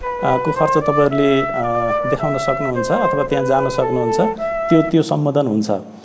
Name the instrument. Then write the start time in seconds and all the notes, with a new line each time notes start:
flute
0.01 B4
0.55 C5
0.80 D5
1.10 E5
1.62 D5
2.18 E5
2.74 C5
3.29 B4
3.80 A4
4.37 E5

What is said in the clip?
को खर्च तपाईँहरूले देखाउन सक्नुहुन्छ अथवा त्यहाँ जान सक्नुहुन्छ त्यो त्यो सम्बोधन हुन्छ।